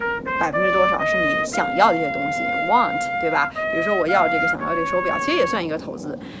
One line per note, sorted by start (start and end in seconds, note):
0.00 0.23 A#4
0.26 0.51 C5
0.52 0.98 D5
0.98 1.49 D#5
1.52 3.54 F5
3.54 4.05 D#5
4.07 4.58 F5
4.59 5.60 C#5